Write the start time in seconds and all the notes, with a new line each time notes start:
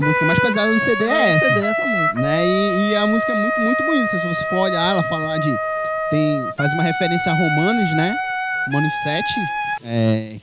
0.01 B4
0.54 C#5
1.08 D#5
1.61 E5
2.16 D#5
6.57 F#5
8.70 G#5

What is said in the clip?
música mais pesada do CD é Pesada do essa. CD é essa música. Né? E, e a música é muito, muito bonita. Se você for olhar, ela fala de. Tem, faz uma referência a Romanos, né? Romanos 7, é,